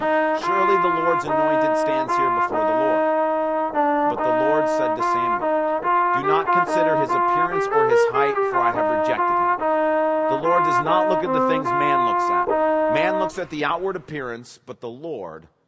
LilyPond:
\new Staff \with { instrumentName = "trombone" } { \time 4/4 \tempo 4 = 144 dis'4 f'2 dis'4~ | dis'4 f'4 dis'2~ | dis'4 d'4 dis'2 | f'4 dis'4 f'4 g'8 f'8 |
dis'4 f'4 g'8 a'8 ais'8 gis'8 | g'8 f'8 dis'4 f'4 dis'4~ | dis'4 f'4 dis'4 c'4 | f'2 dis'2 | }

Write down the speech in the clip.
surely the Lord's anointed stands here before the Lord. But the Lord said to Samuel, do not consider his appearance or his height, for I have rejected him. The Lord does not look at the things man looks at. Man looks at the outward appearance, but the Lord